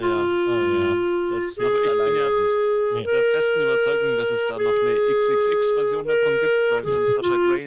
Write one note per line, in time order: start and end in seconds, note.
0.00 1.52 F4
1.56 3.03 G#4
3.03 4.55 A#4
4.55 6.04 G#4
6.04 6.80 A#4
6.82 7.20 G#4
7.20 7.58 F4